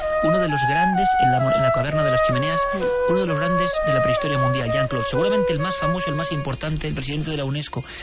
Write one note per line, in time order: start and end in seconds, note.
0.00 0.47 D#5
0.48 0.93 G#5
0.93 1.38 F#5
1.38 1.85 E5
1.89 2.32 D#5
2.32 2.78 C#5
2.79 3.26 B4
3.26 3.73 C#5
3.73 4.17 D#5
4.17 4.63 C#5
4.64 4.88 D#5
4.88 5.11 C#5
5.12 5.57 B4
5.57 6.50 C#5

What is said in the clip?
uno de los grandes, en la, mo- en la caverna de las chimeneas, uno de los grandes de la prehistoria mundial, Jean-Claude. Seguramente el más famoso, el más importante, el presidente de la UNESCO.